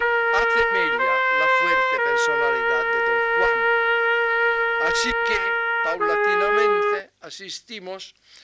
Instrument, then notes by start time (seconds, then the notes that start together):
trumpet
0.00 A#4
0.99 C5
1.97 A#4
6.00 G#4